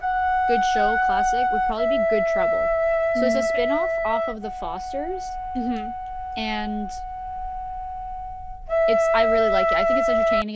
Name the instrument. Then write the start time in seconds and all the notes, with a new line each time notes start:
flute
0.00 F#5
1.76 E5
4.34 F#5
8.68 E5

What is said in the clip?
good show classic would probably be Good Trouble. So it's a Mhm. spin-off off of the Fosters. hmm and it's I really like it. I think it's entertaining.